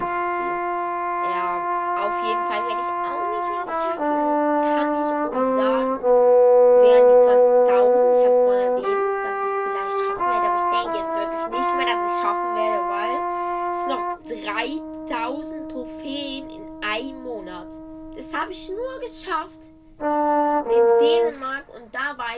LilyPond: \new Staff \with { instrumentName = "trombone" } { \time 4/4 \tempo 4 = 90 f'1~ | f'4. e'8 d'2 | c'4 b2.~ | b4~ b16 g'2 f'8.~ |
f'16 e'4 f'2~ f'8.~ | f'4~ f'16 dis'2~ dis'8.~ | dis'1~ | dis'2 d'4 ais4 | }